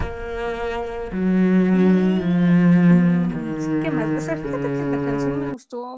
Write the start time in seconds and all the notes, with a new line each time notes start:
0.00 A#3
1.12 F#3
2.20 F3
3.33 D#3
4.44 C#3